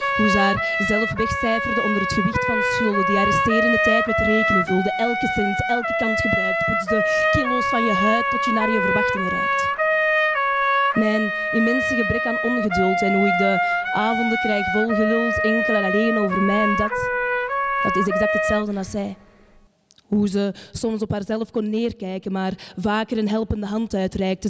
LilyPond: \new Staff \with { instrumentName = "trumpet" } { \time 4/4 \tempo 4 = 103 cis''4 e''4 cis''2 | b'4 cis''4 dis''4 e''4 | fis''2 e''4.~ e''16 dis''16~ | dis''8. cis''2 b'4 cis''16~ |
cis''8. dis''4 cis''4 dis''4~ dis''16~ | dis''4.~ dis''16 f''2 fis''16~ | fis''4. dis''2~ dis''8 | cis''4 b'4 cis''4 dis''4 | }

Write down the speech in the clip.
Hoe ze haar zelf wegcijferde onder het gewicht van schulden. Die haar resterende tijd met rekenen vulde. Elke cent, elke kant gebruikt. Poetsde kilo's van je huid tot je naar je verwachtingen ruikt. Mijn immense gebrek aan ongeduld en hoe ik de avonden krijg volgeluld enkel en alleen over mij en dat. Dat is exact hetzelfde als zij. Hoe ze soms op haarzelf kon neerkijken, maar vaker een helpende hand uitreikte.